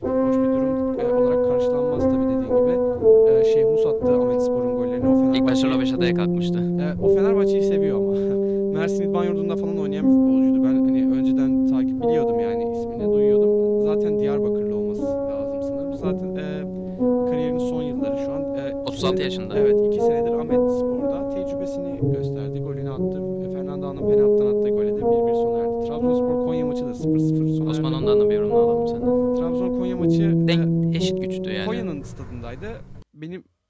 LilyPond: \new Staff \with { instrumentName = "tuba" } { \time 4/4 \tempo 4 = 60 c'4 b4 c'8 b8 a4 | b4 c'4 f4 g4~ | g2 c'2 | ais4 gis2 cis'4 |
fis4 b4 cis'4 fis8 gis8 | ais8 b8 cis'4 cis4 fis4 | gis4 ais4 b4 dis4 | gis8 ais8 b4 e4 fis4 | }